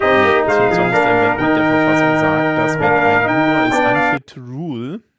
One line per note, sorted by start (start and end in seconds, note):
0.00 0.23 C4
0.00 0.91 D#4
0.00 0.46 G4
0.00 0.44 D#5
0.23 0.45 A#3
0.45 0.69 G#3
0.45 0.70 C5
0.45 1.37 F5
0.69 0.92 F3
0.69 0.92 G#4
0.91 1.37 A#3
0.91 1.37 D4
0.91 3.70 A#4
1.37 2.77 D#3
1.37 2.78 D#4
1.37 2.77 G5
2.78 3.25 A#3
2.78 3.22 D4
2.78 3.27 F5
3.22 3.69 D#4
3.22 3.71 D#4
3.22 3.95 G5
3.70 4.17 B3
3.70 4.17 D4
3.70 4.17 D5
3.95 4.17 F5